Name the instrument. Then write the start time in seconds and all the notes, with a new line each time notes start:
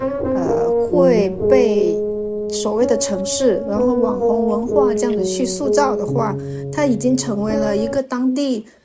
tuba
0.00 C#4
0.23 C4
0.47 A#3
0.91 F3
1.14 F#3
1.40 G#3
2.80 C#4
3.76 B3
4.19 A#3
4.70 G#3
5.16 F#3
5.63 G#3
6.07 C#3
7.49 C#4